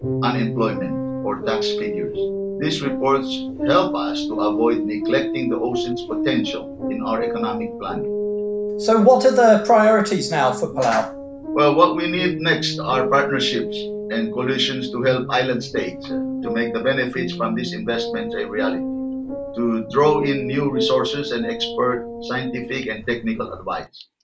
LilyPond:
\new Staff \with { instrumentName = "tuba" } { \time 4/4 \tempo 4 = 84 c4 c'4 gis4 g4 | c'4 d'4 dis'4 e'4 | f'8 dis'8 cis'8 c'8 ais4 gis4~ | gis2. cis'4 |
dis'4 dis4 gis2~ | gis4 cis4 cis'8 c'8 ais4 | f4 ais4 c'4 cis'4 | gis4 a4 ais2 | }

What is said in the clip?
unemployment, or tax figures. These reports help us to avoid neglecting the ocean's potential in our economic planning. So, what are the priorities now for Palau? Well, what we need next are partnerships and coalitions to help island states uh, to make the benefits from these investments a reality, to draw in new resources and expert scientific and technical advice,